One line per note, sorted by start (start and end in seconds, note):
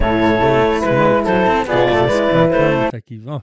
0.00 0.41 A2
0.00 1.67 E4
0.00 0.80 A4
0.00 0.82 C#5
0.41 0.82 A3
0.80 1.26 G#3
0.80 1.22 B4
0.80 1.25 B4
1.24 1.46 F#3
1.24 1.66 A4
1.24 1.67 C5
1.46 1.66 C4
1.66 1.87 B3
1.66 2.09 F4
1.66 1.87 G#4
1.66 2.50 D5
1.89 2.07 A3
1.89 2.07 A4
2.07 2.28 G#3
2.07 2.90 E4
2.07 2.69 B4
2.31 2.52 E3
2.50 2.90 A3
2.50 2.90 C5
2.70 2.90 A4